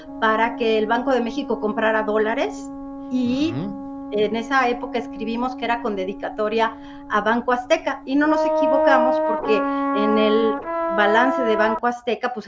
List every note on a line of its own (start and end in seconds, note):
0.00 8.24 C#4
8.25 9.43 D#4
9.44 10.61 C#4
10.62 11.79 E4